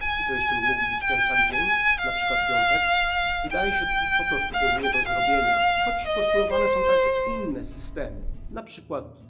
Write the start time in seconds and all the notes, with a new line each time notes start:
0.00 G#5
1.00 G5
1.52 G#5
1.98 F5
3.50 G5
4.53 F5
4.82 G5
4.93 G#5
5.05 F5
6.05 D#5
6.50 C5